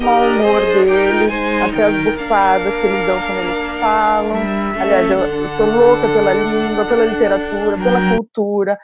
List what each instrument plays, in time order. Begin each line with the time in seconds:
0.00 cello D#4, viola G4, violin A#4 D#5
0.20 cello D4
0.42 cello C4, viola G#4, violin C5
0.68 cello D4
0.87 cello D#4, viola G4, violin A#4 G5
1.08 viola F4
1.28 cello G#3, viola D#4, violin C5 G#5
1.72 cello D#3, violin A#4 G5
2.14 cello A#3, viola D4, violin F5
4.31 cello G3, violin E5
4.74 cello A3, viola C#4, violin A4
5.15 cello D3, viola D4, violin F#5
6.94 cello D4
7.76 cello F#3, violin A#4 G5